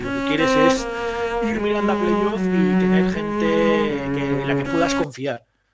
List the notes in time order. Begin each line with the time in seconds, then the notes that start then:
0.03 C#4
0.38 C4
0.76 A#3
1.56 G#3
2.34 F#3
3.13 G#3
3.90 C#3
4.65 C#4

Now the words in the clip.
lo que quieres es ir mirando a playoff y tener gente que, en la que puedas confiar.